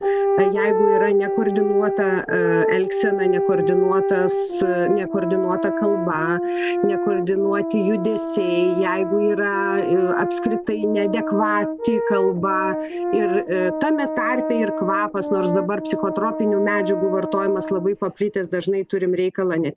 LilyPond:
\new Staff \with { instrumentName = "horn" } { \time 4/4 \tempo 4 = 107 g'4 a'4 g'2 | a'4 g'2. | f'4 e'2 f'4~ | f'4 e'2.~ |
e'4 f'2 dis'4~ | dis'4 ais'4 dis'4 f'4 | dis'2. d'4 | dis'1 | }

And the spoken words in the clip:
jeigu yra nekoordinuota elgsena nekoordinuotas nekoordinuota kalba nekoordinuoti judesiai jeigu yra apskritai neadekvati kalba ir tame tarpe ir kvapas nors dabar psichotropinių medžiagų vartojimas labai paplitęs dažnai turim reikalą ne